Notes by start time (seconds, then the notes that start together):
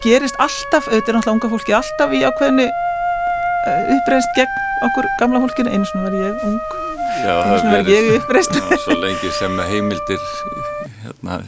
0.00 C#5
1.75 D#5
2.61 F5
4.32 G5
5.22 D#5
6.96 F5
7.84 D5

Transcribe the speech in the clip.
gerist alltaf, auðvitað er náttúrulega unga fólki alltaf í ákveðinu uh, uppreist gegn okkur gamla fólkinu, einu svona var ég ung, já, einu svona var ég uppreist. já, svo lengi sem heimildir hérna,